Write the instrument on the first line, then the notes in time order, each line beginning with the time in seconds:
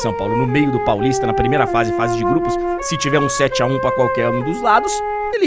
flute
0.00 A#4
0.47 G#4
0.97 G4
1.66 F4
2.78 C#5
3.50 C5
4.40 G#4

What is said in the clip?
São Paulo, no meio do Paulista, na primeira fase, fase de grupos, se tiver um 7 a 1 para qualquer um dos lados, ele